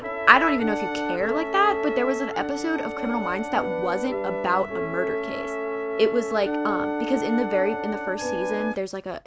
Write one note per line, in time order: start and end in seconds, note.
0.00 0.59 C#4
0.00 0.59 E4
0.00 3.50 A4
0.00 0.59 E5
0.59 1.17 D4
0.59 1.19 D4
0.59 1.17 F#5
1.20 2.35 A3
1.20 2.37 C#4
1.20 2.33 E5
2.33 2.94 D4
2.33 4.67 D4
2.33 4.08 F#5
2.94 3.52 C#4
3.50 4.08 B3
3.50 4.67 B4
4.08 4.66 G3
4.08 6.43 E5
4.67 6.43 A3
4.67 6.42 C#4
4.67 8.17 A4
6.42 8.75 D4
6.42 7.58 D4
6.42 8.17 F#5
7.58 8.16 C#4
8.17 8.75 B3
8.17 8.75 B4
8.17 8.75 G#5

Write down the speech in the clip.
I don't even know if you care like that, but there was an episode of Criminal Minds that wasn't about a murder case. It was like um because in the very in the first season there's like a